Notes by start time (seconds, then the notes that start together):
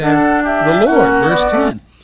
0.00 D4 A4 F#5
0.43 G4 E5
0.85 A#3 C#4 F#4 F#5
1.27 B3 D5
1.51 A3 C#4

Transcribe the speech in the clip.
as the Lord, verse 10.